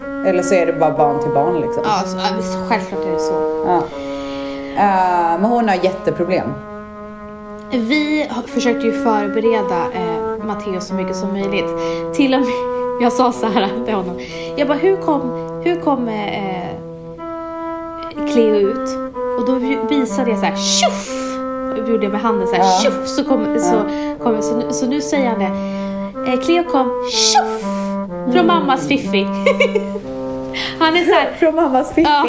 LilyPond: \new Staff \with { instrumentName = "bassoon" } { \time 4/4 \tempo 4 = 62 cis'4 ais4 fis4 dis4 | cis4 gis2.~ | gis8. cis'4 b8 a8 gis8 fis8 e16~ | e8. b4 b,4 e4~ e16~ |
e4.~ e16 e'4 d'8 c'8 b16~ | b16 a8 g4 c'4~ c'16 ais8 c'8 | d'4 d4 g4 c'8 b8 | a8 g8 f4 g4 c4 | }